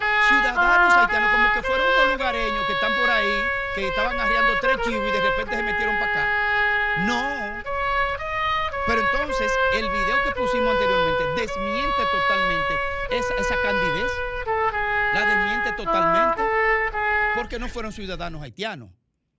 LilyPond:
\new Staff \with { instrumentName = "oboe" } { \time 4/4 \tempo 4 = 110 gis'4 f'4 gis'4 c''4 | cis''2. c''8 cis''8~ | cis''8 c''16 ais'16 c''4 gis'2~ | gis'2 cis''4 dis''4 |
cis''4 c''4 cis''4 b'4~ | b'4 cis''2. | b'2~ b'8 a'8 gis'4~ | gis'4 e'4 a'4 gis'4 | }